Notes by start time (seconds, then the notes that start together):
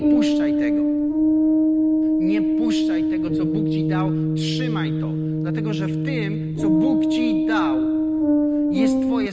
0.00 D4
1.10 D#4
3.26 D#3
6.58 D#4
8.21 D4
8.73 C4